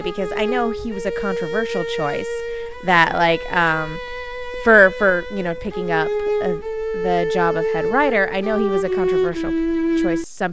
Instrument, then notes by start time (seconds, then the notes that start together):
viola
0.00 G#4
0.90 A#4
2.72 B4
5.70 G#4
6.61 A4
8.43 G4
8.84 F#4
9.34 E4